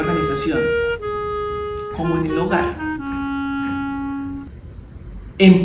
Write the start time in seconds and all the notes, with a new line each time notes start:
0.00 G#4
0.51 A#4
0.99 G#4
2.00 F4
2.26 F#4
2.47 F4
2.75 D#4
2.97 C#4